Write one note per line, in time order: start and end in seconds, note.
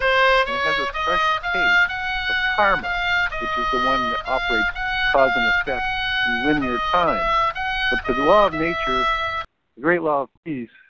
0.00 0.45 C5
0.45 0.92 C#5
0.93 1.40 D#5
1.42 1.88 F5
1.88 2.82 F#5
2.82 3.30 F5
3.30 4.24 D#5
4.24 4.71 F5
4.74 5.16 F#5
5.16 5.64 F5
5.66 6.60 F#5
6.60 7.06 D#5
7.06 7.53 E5
7.55 8.02 F#5
8.03 8.51 D#5
8.51 9.45 E5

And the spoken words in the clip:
And it has a special case of karma, which is the one that operates cause and effect in linear time. But the law of nature, the great law of peace,